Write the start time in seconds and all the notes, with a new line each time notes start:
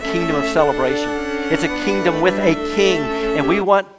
0.00 A3 C#4 A4 E5
0.56 D4 F#5
1.16 C#4
1.67 B3 B4
1.97 A3
2.24 G3 E5
2.52 A3 A4
3.07 C#4
3.39 G4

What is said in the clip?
kingdom of celebration. It's a kingdom with a king, and we want